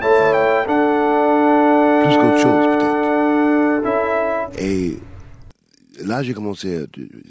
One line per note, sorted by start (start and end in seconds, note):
0.00 0.65 A3
0.00 0.65 E4
0.00 0.65 C#5
0.00 0.33 A5
0.33 0.66 G5
0.65 3.82 D4
0.65 4.48 A4
0.65 3.83 F#5
3.83 4.51 C#4
3.83 4.49 E4
3.83 4.50 E5